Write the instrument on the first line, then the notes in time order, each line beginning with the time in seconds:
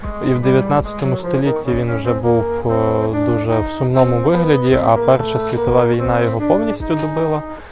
bassoon
0.02 G#3
0.41 G3
0.83 G#3
1.03 F#3
1.22 F3
1.43 D#3
1.63 C#3
1.86 C#4
2.03 C4
2.22 A#3
2.68 C4
3.11 D4
3.48 D#4
3.93 C4
4.31 B3
4.70 C4
4.94 A#3
5.16 A3
5.55 A#3
5.98 C4
6.37 D4
6.79 D#4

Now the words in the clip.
І в 19 столітті він вже був е, дуже в сумному вигляді, а Перша світова війна його повністю добила.